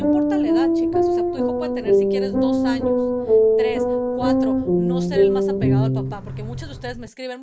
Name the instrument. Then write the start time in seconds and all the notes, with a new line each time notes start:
tuba
0.00 D4
0.45 E4
0.93 F4
1.37 B3
1.85 G3
2.33 C4
2.80 B3
3.27 A3
3.74 B3
4.21 C4
4.65 F3
5.14 G3
5.61 C3